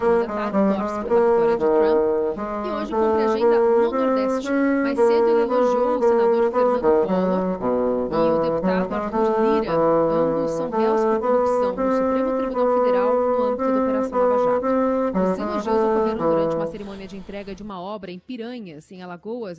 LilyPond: \new Staff \with { instrumentName = "bassoon" } { \time 4/4 \tempo 4 = 115 ais8 gis8 g8 gis8 ais4 dis4~ | dis8 gis4 a4 ais4 c'8~ | c'8 cis'4 ais4 b4 ais8~ | ais8 b8 dis8 fis4 b,4 e8~ |
e8 fis8 gis8 a4 e4.~ | e8 a4 b4 c'4. | b2 c'4 b4 | c'4 fis8 gis8 a4 e4 | }